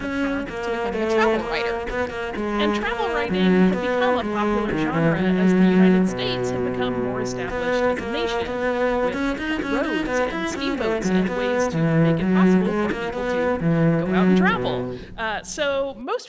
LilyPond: \new Staff \with { instrumentName = "cello" } { \time 4/4 \tempo 4 = 128 cis'4 ais4 a4 ais4 | b8 ais8 gis4 ais4 fis4 | b4 gis4 dis8 e8 fis4~ | fis4 b,2. |
b4 ais4 b4. cis'8 | dis'8 cis'8 dis'8 b8 e'8 cis'8 a8 fis8 | b4 e4 fis4 gis8 ais8 | b4 e4 fis4 b,4 | }